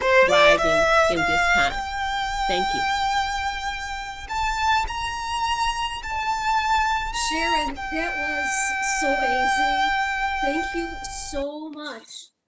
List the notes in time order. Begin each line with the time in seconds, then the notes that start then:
0.01 C5
0.28 D5
0.57 E5
1.16 F5
1.70 G5
4.28 A5
4.87 A#5
6.02 A5
7.12 A#5
7.76 G5